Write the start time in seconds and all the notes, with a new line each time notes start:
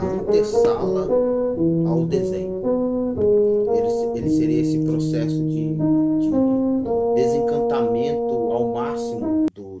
0.00 F#3
0.26 G#3
0.53 A#3
0.80 F#3
1.09 B3
1.56 E3
2.10 F#3
2.63 B3
3.16 G#3
3.67 A#3
4.21 D#3
5.79 D#4
6.31 C4
6.85 A#3
9.21 D#4